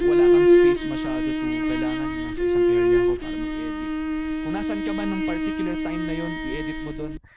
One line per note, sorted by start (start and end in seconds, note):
0.00 0.76 F4
0.76 2.36 D#4
2.37 3.17 F4
3.21 7.17 D#4